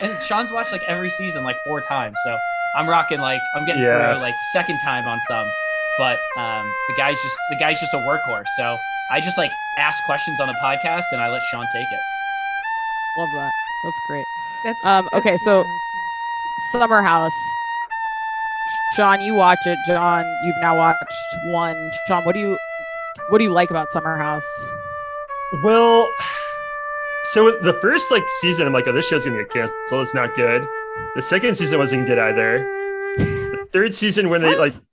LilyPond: \new Staff \with { instrumentName = "trumpet" } { \time 4/4 \tempo 4 = 57 dis''2 f''4 fis''4 | gis''4 dis''4 c''4 f''4 | g''4 gis''4 f''4 g''4 | a''4 ais''2.~ |
ais''4 a''4 g''4 f''4 | e''2 d''2 | cis''4 d''4. c''8 b'4 | a'2 g'2 | }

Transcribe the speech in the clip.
And Sean's watched like every season like four times. So I'm rocking like I'm getting Yeah. through like second time on some. But um, the guy's just the guy's just a workhorse. So I just like ask questions on the podcast and I let Sean take it. Love that. That's great. That's Um, okay, so- yeah, nice. Summer House. Sean, you watch it. John, you've now watched one. Sean, what do you what do you like about Summer House? Well, so the first like season, I'm like, oh, this show's gonna get canceled. It's not good. The second season wasn't good either. The third season, when they like